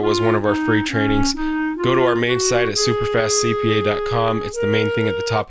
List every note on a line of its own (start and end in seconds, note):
0.00 0.41 F4
0.41 0.87 D#4
0.88 1.33 C#4
1.33 1.76 D#4
1.76 2.21 F4
2.25 2.71 F#4
2.74 4.53 G#4
4.53 5.44 A#4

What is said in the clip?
was one of our free trainings. Go to our main site at superfastcpa.com. It's the main thing at the top